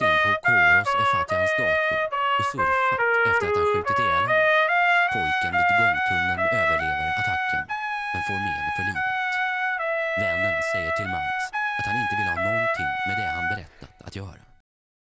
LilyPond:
\new Staff \with { instrumentName = "trumpet" } { \time 4/4 \tempo 4 = 141 dis''4 f''4 cis''4 dis''4~ | dis''4 cis''4 c''4 ais'4 | gis'4 cis''4 dis''4 f''4 | fis''4 f''4 fis''4 e''4 |
fis''2 gis''2~ | gis''4 fis''2 e''4~ | e''2 fis''4 gis''4~ | gis''4 e''4 fis''2 | }